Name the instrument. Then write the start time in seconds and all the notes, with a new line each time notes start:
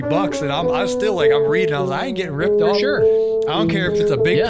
tuba
0.02 D4
0.31 C#4
0.62 B3
1.18 A3
1.76 F#3
2.40 G#3
2.96 A3
3.54 E3
3.85 G#3
4.16 A3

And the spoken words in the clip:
bucks, and I'm, I'm still like, I'm reading. I was, I ain't getting ripped for off. Sure. I don't care if it's a big yeah.